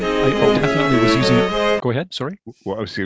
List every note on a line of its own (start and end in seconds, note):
0.00 0.31 C4
0.00 0.30 D#4
0.00 0.90 G#4
0.00 0.60 D#5
0.31 0.60 G#3
0.31 0.62 C4
0.60 0.89 C#4
0.60 0.91 C#4
0.60 1.20 E5
0.89 1.19 A3
0.89 1.20 E4
0.89 1.51 C#5
1.20 1.48 F#3
1.20 1.50 A4
1.20 1.80 D#5
1.48 1.78 G#3
1.48 1.80 G#4
1.48 1.80 C5